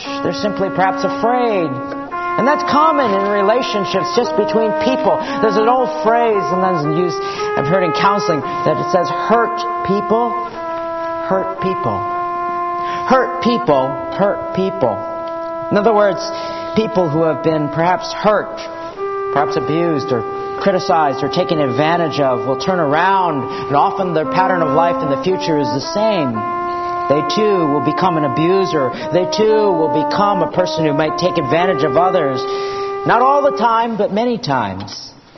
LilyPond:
\new Staff \with { instrumentName = "trombone" } { \time 4/4 \tempo 4 = 57 cis'2 f'2 | dis'4 cis'8 dis'8 f'8 g'8 gis'4 | f'2 e'4 f'4~ | f'4 e'2.~ |
e'2 g'2~ | g'2. c'4 | d'8 e'8 f'2~ f'8 dis'8 | d'4 dis'8 f'8 g'2 | }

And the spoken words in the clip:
they're simply perhaps afraid. And that's common in relationships just between people. There's an old phrase sometimes used, I've heard in counseling, that it says, hurt people, hurt people. Hurt people, hurt people. In other words, people who have been perhaps hurt, perhaps abused or criticized or taken advantage of will turn around and often their pattern of life in the future is the same. They too will become an abuser. They too will become a person who might take advantage of others. Not all the time, but many times.